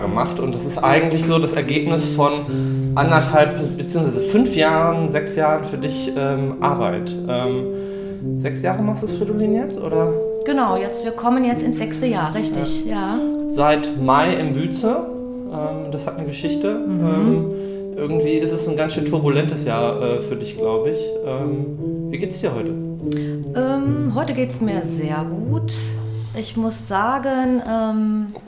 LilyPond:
\new Staff \with { instrumentName = "tuba" } { \time 4/4 \tempo 4 = 73 f4 e4 d4 c4 | f4 g2 c'4 | f4 g4 c4 f8 g8 | a4 ais4 dis4 dis'4 |
d'4 c'4 b4 cis'4 | d'4 g4 a4 d4 | gis4 a4 d8 e8 fis8 e8 | d8 cis8 b,4 e4 a,4 | }